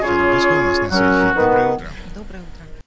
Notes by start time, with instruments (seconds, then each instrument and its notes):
0.00 bassoon C#3, clarinet F4, oboe G#4, flute C#5
0.89 bassoon F#3, clarinet C#4, oboe F#4, flute A#4
1.34 bassoon D#3, clarinet B3, flute B4